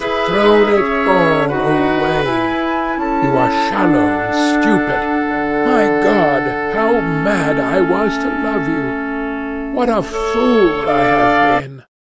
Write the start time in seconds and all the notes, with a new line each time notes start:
0.00 E4 G#4 B4 E5
0.42 D#4
0.76 C#4 C#5
1.48 D#4 F#4 B4 F#5
2.24 E4 G#5
2.97 C#4 A4 A5
3.74 D4 F#5
5.28 D3
6.74 A3 C#4 E5
10.10 A4 C#5
10.84 D4 D5 F5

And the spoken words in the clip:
thrown it all away. You are shallow and stupid. My God, how mad I was to love you! What a fool I have been!